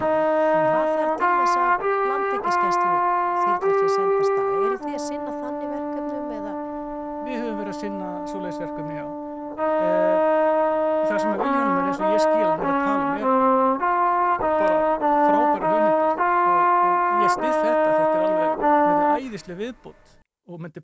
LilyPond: \new Staff \with { instrumentName = "trombone" } { \time 4/4 \tempo 4 = 100 dis'2 f'4 g'4 | f'2 g'2 | d'1~ | d'1 |
dis'2. cis'4 | dis'4 cis'4 c'4 f'4 | dis'4 d'4 dis'4 f'4~ | f'4 dis'2 d'4 | }